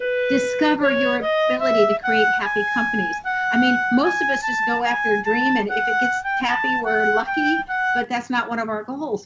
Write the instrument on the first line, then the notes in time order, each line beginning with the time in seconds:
clarinet
0.00 B4
0.81 C#5
1.21 D#5
1.59 E5
2.02 F#5
2.42 G#5
3.23 F#5
4.02 G#5
4.41 A5
4.83 G#5
5.24 A5
5.68 F#5
6.22 G5
6.47 A5
6.84 F#5
7.24 G5
7.67 F#5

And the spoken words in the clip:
discover your ability to create happy companies? I mean, most of us just go after a dream, and if it gets happy, we're lucky. But that's not one of our goals.